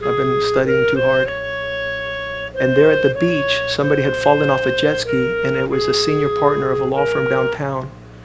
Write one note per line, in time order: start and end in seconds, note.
0.00 0.63 G#4
0.64 0.95 A#4
0.95 1.25 C5
1.25 2.52 C#5
2.53 3.14 C5
3.14 3.78 C#5
3.80 5.05 C5
5.05 5.68 A#4
5.69 6.93 G#4
6.93 7.56 A#4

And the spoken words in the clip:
I've been studying too hard. And there at the beach, somebody had fallen off a jet ski, and it was a senior partner of a law firm downtown.